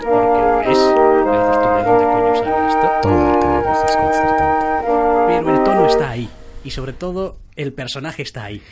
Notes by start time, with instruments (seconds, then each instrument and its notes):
0.00 bassoon A#3, saxophone D4, flute A#4 F5
0.37 flute G#4
0.62 bassoon C4, saxophone D#4, flute G4 D#5
0.93 bassoon A#3
1.25 bassoon G#3, flute C5 F5
1.82 bassoon A#3, saxophone D4, flute A#4
2.44 bassoon D#4, saxophone D#4, flute G5
3.04 bassoon D4, saxophone F4, flute G#5
3.62 saxophone D#4, bassoon D#4, flute G5
4.82 bassoon A#3, saxophone D4, flute F5
5.12 flute G#4
5.42 bassoon C4, saxophone D#4, flute G4 D#5
5.71 bassoon A#3, saxophone G4